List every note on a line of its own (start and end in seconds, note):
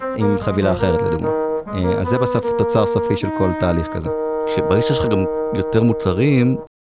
0.00 0.18 C4
0.20 0.40 A#3
0.40 0.60 G#3
0.60 0.78 F3
0.78 1.18 A#3
1.21 1.61 D#3
1.66 1.82 G#3
1.82 2.02 A#3
2.03 2.42 B3
2.42 3.20 A#3
3.20 4.01 D#4
4.02 6.66 D#3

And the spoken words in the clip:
עם חבילה אחרת לדוגמה. אה, אז זה בסוף תוצר סופי של כל תהליך כזה. כשברגע שיש לך גם יותר מוצרים,